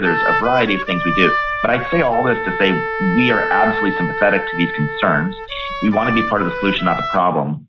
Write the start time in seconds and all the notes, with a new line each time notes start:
0.03 A4
0.43 B4
0.65 C#5
0.85 D5
1.69 C#5
2.11 A4
5.48 C#5
5.91 D5
6.36 B4
6.77 E5